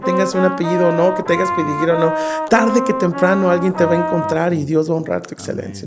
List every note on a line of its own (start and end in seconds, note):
0.01 0.33 C4
0.33 0.62 C#4
0.62 1.25 D#4
1.26 1.89 F4
1.89 2.51 D#4
2.51 3.11 C4
3.11 3.73 C#4
3.75 4.37 D#4